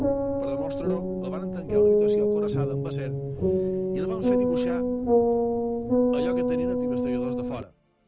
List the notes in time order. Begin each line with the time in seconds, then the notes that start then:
0.00 C#4
0.83 F#3
1.69 G#3
2.52 C#3
3.40 F#3
4.22 B3
5.06 A#3
5.89 B3